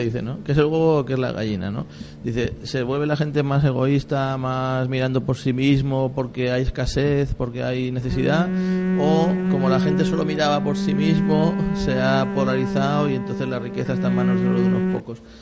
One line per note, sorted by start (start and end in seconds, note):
0.00 8.08 D3
8.09 10.40 F#3
10.40 13.85 G3
13.85 15.00 F#3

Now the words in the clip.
dice, ¿no? ¿Qué es el huevo o qué es la gallina, no? Dice, se vuelve la gente más egoísta, más mirando por sí mismo, porque hay escasez, porque hay necesidad, o como la gente solo miraba por sí mismo, se ha polarizado y entonces la riqueza está en manos de de unos pocos.